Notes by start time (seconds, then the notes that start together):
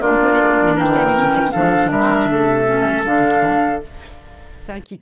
0.00 A#3 D4 F4 D5
0.75 E3 A#4 G5
1.12 C#4
1.51 F3 D4 A4 F5
1.90 G3 A#4 E5
2.29 A3 A4
2.65 C#4
3.05 D3 D4 F5